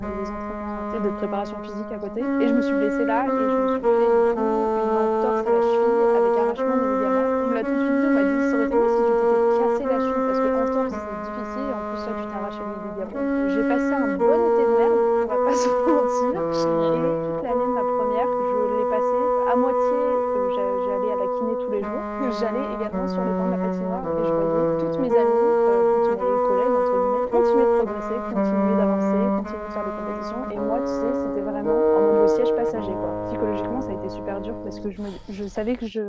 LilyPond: \new Staff \with { instrumentName = "bassoon" } { \time 4/4 \tempo 4 = 55 gis2 cis'4 c'8 ais8 | a4 ais4 c'4 cis'4 | ais4 c'4 gis2 | cis'4 ais4 b4 e4 |
b1 | gis4 fis4 e4 ais4 | b4 ais8 gis8 g4 gis4 | cis4 dis4 gis,2 | }